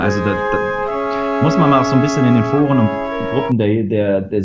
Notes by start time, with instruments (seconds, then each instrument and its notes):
0.00 double bass G#3, trombone G#4, flute C5, clarinet G#5
0.85 double bass C#4, flute C#5, clarinet E5
2.62 trombone E4, flute G#4, clarinet C#5
3.10 flute A#4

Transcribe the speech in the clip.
Also da, da muss man mal auch so ein bisschen in den Foren und Gruppen der, der, der